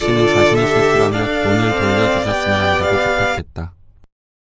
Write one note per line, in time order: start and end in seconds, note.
0.00 1.13 D3
0.00 0.57 F4
0.00 1.09 A4
0.00 0.54 D5
0.54 1.11 E5
0.61 1.14 G4
1.11 1.69 D4
1.11 2.27 A4
1.11 3.37 D5
1.11 2.25 F5
1.69 2.24 C4
2.24 3.37 B3
2.24 3.39 G4
2.24 2.82 G5
2.82 3.39 F5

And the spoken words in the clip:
씨는 자신의 실수라며 돈을 돌려주셨으면 한다고 부탁했다.